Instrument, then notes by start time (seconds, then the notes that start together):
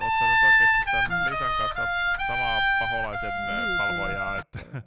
oboe
0.00 A5
0.86 G5
1.09 F5
1.30 D#5
1.74 F5
2.18 G5
3.12 F5